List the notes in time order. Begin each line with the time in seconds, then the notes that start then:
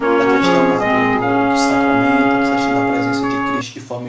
0.00 A#3 C#4 F4 C#5
0.21 F#4
0.41 F3 G#4
0.79 G#3 C4 D#5
1.20 C#3 C#4 F5
3.22 C#5